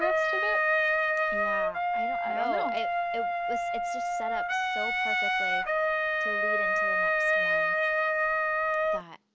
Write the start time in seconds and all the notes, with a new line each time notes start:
0.00 D#5
1.73 F5
4.48 F#5
5.66 D#5